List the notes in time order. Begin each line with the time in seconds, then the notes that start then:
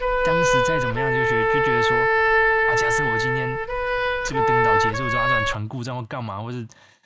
0.00 B4
0.95 A4
3.68 B4
4.33 A4
4.92 C#5